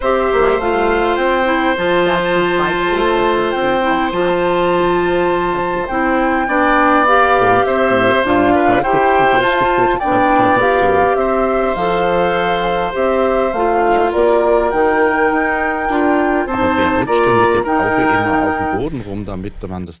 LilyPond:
<<
  \new Staff \with { instrumentName = "flute" } { \time 4/4 \tempo 4 = 102 e''4 f''4 g''4 a''4~ | a''2 g''4 a''4~ | a''2 g''2 | f''4 e''4 f''4 g''4 |
a''4 g''4 f''4 e''4 | f''2 e''4 f''4 | d''4 g''2. | a''4 ais''4 g''2 | }
  \new Staff \with { instrumentName = "oboe" } { \time 4/4 c''1~ | c''1~ | c''2. d''4~ | d''4 c''4. b'8 c''4~ |
c''4 d''2 c''4~ | c''1 | ais'1 | c''4 d''4 ais'2 | }
  \new Staff \with { instrumentName = "clarinet" } { \time 4/4 g'4 f'4. e'8 f'4~ | f'2~ f'8 e'8 f'4~ | f'2 e'4 d'4 | g'2 f'4 g'4 |
f'4 d'4 g'2 | a'2 g'4 f'4~ | f'4 dis'2 f'4 | dis'4 f'4 dis'2 | }
  \new Staff \with { instrumentName = "bassoon" } { \time 4/4 c'8 ais8 a4 c'4 f4~ | f4 a4 c'4 f4~ | f2 c'4 b4~ | b4 c'4 d'4 e'4 |
f'4 b2 c'4 | f2 c'4 a4 | ais4 dis4 dis'4 d'4 | c'4 ais4 dis'2 | }
>>